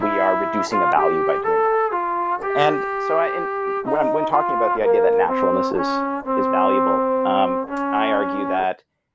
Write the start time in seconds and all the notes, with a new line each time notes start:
0.00 E4
0.72 F4
0.98 G4
1.44 A4
1.91 F4
2.42 G4
3.85 D#4
4.32 F4
4.80 A#3
5.26 C4
5.76 C#4
6.24 C4
7.67 C#4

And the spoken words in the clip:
we are reducing a value by doing that. And so I, in, when I'm, when talking about the idea that naturalness is is valuable. Um, I argue that